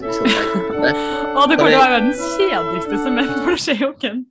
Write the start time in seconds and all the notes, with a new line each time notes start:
0.00 C#4 E4 A4 E5
0.71 D4 F#5
1.10 C#4
1.44 B3 B4 G5
2.14 C#4 E4 E5
2.51 A4
2.84 D4 F#5
3.23 C#4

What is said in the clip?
Å, det kommer til å være verdens kjedeligste segment, for det skjer jo ikke en